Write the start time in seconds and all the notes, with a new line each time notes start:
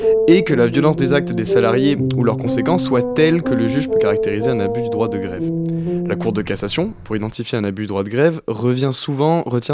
0.00 A3
0.47 F3
0.71 E3
0.96 F3
1.47 G3
1.97 C3
2.43 C4
2.91 B3
3.43 C4
3.88 A3
4.39 A#3
5.36 E3
5.84 F3